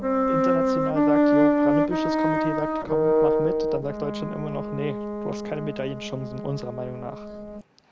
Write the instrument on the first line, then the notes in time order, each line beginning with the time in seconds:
bassoon
0.00 C4
0.93 D4
1.89 D#4
2.87 D#3
3.80 G#3